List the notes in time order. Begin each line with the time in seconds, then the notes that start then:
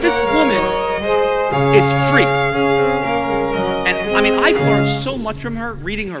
0.00 A#3 A#4 C#5 F#5
0.26 G#3 F5
0.50 F#3 D#5
1.00 G#3 G#4 C5
1.51 C#3 C#5 F5
2.51 C#4 G#4
2.77 C4
3.02 A#3 A#4
3.28 G#3
3.53 F#3 D#5
4.03 G#3 C4 G#4
4.55 C#3 G#3 F5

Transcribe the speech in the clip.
this woman is free. And I mean, I've learned so much from her reading her